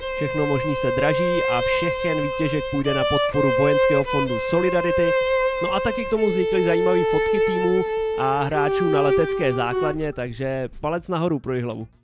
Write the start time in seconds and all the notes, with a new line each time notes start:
0.00 C5
2.85 D5
3.33 C5
4.04 B4
4.26 C5
6.15 A4
8.52 G4
9.70 F#4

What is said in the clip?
všechno možný se draží a všechen výtěžek půjde na podporu vojenského fondu Solidarity. No a taky k tomu vznikly zajímavé fotky týmů a hráčů na letecké základně, takže palec nahoru pro hlavu.